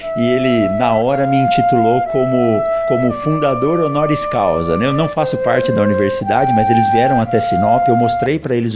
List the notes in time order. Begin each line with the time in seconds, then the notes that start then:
0.00 E5
1.05 F5
2.05 E5
3.08 D5
5.17 C5
6.20 G5
7.25 F5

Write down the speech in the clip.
e ele, na hora, me intitulou como, como fundador honoris causa. Né? Eu não faço parte da universidade, mas eles vieram até Sinop, eu mostrei para eles